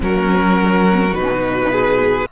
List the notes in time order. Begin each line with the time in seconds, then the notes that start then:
0.01 F#3 C#4 F#4 A#4
1.13 B2 D#4 B4
1.71 G#4